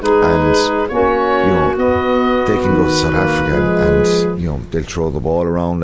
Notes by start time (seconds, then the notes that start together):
0.00 G#3 D#4 G#4 B4
0.88 A#3 C#4 F#4 C#5
1.76 B3 D#5
2.62 D#3 B4
3.09 A#3
3.50 F3 G#3 G#4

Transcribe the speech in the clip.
and, you know, they can go to South Africa and, and, you know, they'll throw the ball around